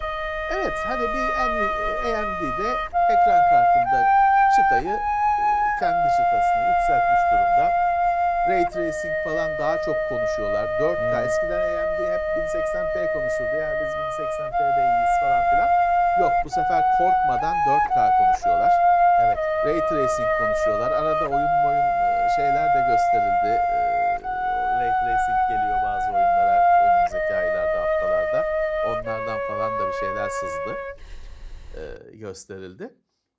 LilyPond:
\new Staff \with { instrumentName = "flute" } { \time 4/4 \tempo 4 = 62 dis''2. f''4 | g''4 gis''4 f''2~ | f''4 dis''2.~ | dis''2. f''4~ |
f''4 fis''4 gis''8 fis''8 f''4 | dis''2 f''2~ | f''4 fis''2 f''4 | dis''2 cis''2 | }